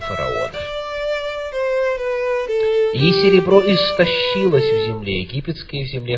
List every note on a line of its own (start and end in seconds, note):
0.00 0.50 E5
0.53 1.52 D5
1.52 1.97 C5
1.97 2.47 B4
2.47 2.97 A4
2.99 3.49 G4
3.50 4.00 D5
4.01 4.50 B4
4.51 5.00 A4